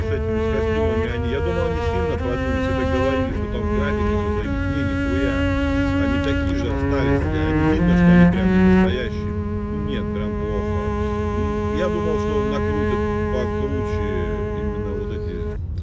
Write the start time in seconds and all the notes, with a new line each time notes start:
0.00 A3
1.09 A#3
2.19 C4
3.34 G#3
4.43 C#4
6.65 C#3
7.23 D#3
7.77 F3
8.34 F#3
8.89 G#3